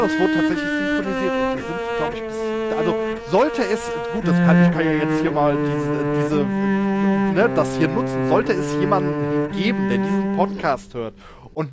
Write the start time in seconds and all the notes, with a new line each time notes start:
0.00 D#4
0.53 D4
1.03 C4
1.60 A#3
2.12 A3
3.17 A#3
4.22 F3
4.72 D#3
5.29 D3
6.31 G3
7.37 C3
8.44 D3
9.50 G3